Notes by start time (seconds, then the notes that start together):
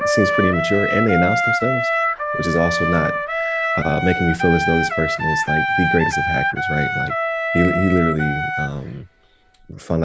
0.00 D5
0.53 E5
1.07 F5
1.60 E5
2.18 D5
3.27 E5
3.81 F#5
4.38 G5
4.90 E5
5.19 A5
5.46 G5
5.99 A5
6.12 G5
6.55 F#5
7.09 E5
8.17 F#5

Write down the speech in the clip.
it seems pretty immature, and they announced themselves, which is also not uh, making me feel as though this person is like the greatest of hackers, right? Like, he he literally um, found